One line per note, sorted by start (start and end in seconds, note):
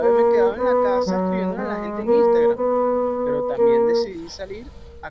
0.00 0.50 A#3
0.57 1.05 B3
1.05 1.55 F#3
1.55 2.04 G#3
2.04 2.55 A#3
2.55 3.55 B3
3.55 4.06 A#3